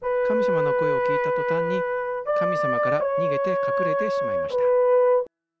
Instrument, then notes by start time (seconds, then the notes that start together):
horn
0.01 B4
2.25 D5
3.00 C#5
4.50 B4